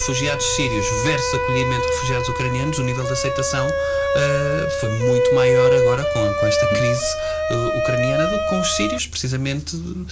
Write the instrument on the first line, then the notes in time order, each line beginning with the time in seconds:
violin
0.00 B4
3.01 C#5
4.99 B4
6.00 D5
6.99 D#5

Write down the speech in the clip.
refugiados sírios versus acolhimento de refugiados ucranianos, o nível de aceitação uh, foi muito maior agora com, com esta crise uh, ucraniana do que com os sírios, precisamente